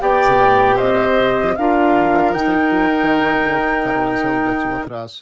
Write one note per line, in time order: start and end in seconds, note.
0.00 0.78 B3
0.00 1.56 G4
0.00 0.76 D5
0.00 0.77 G5
0.76 1.57 C4
0.76 1.54 C5
0.76 1.55 D#5
1.56 2.34 D4
1.56 2.36 F4
1.56 4.88 A#4
1.56 2.32 F5
2.32 4.87 D#4
2.32 4.88 D#4
2.32 4.86 G5